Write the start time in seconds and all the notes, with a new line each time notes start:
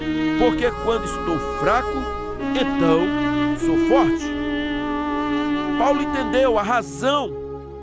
0.00 D#4
0.62 G#4
2.39 C#4
2.97 D4
3.60 E4
4.20 D4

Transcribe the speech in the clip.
Porque quando estou fraco, então sou forte. Paulo entendeu a razão